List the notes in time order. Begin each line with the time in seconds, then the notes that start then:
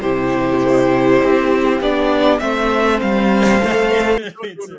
0.00 C3 E4 G4 C5
1.23 C4
1.80 B3 D4 D5
2.39 A3 C4 C5 E5
3.00 G3 F5
3.59 A3 A4